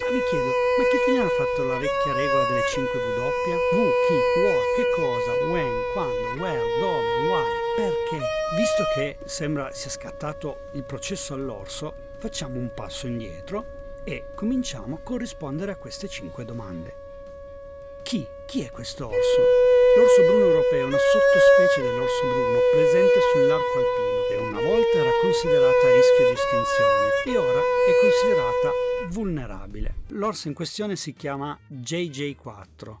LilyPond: \new Staff \with { instrumentName = "violin" } { \time 4/4 \tempo 4 = 66 b'2 cis''4 b'4~ | b'2. ais'4~ | ais'4 dis''4 cis''2~ | cis''1~ |
cis''1~ | cis''4 b'2 cis''4 | b'2. ais'4 | b'4 cis''4 b'2 | }